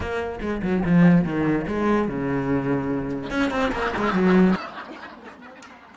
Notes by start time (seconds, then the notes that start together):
0.00 A#3
0.41 G#3
0.62 F#3
0.84 F3
1.24 D#3
1.67 G#3
2.08 C#3
3.30 C#4
3.50 C4
3.72 A#3
3.96 G#3
4.13 F#3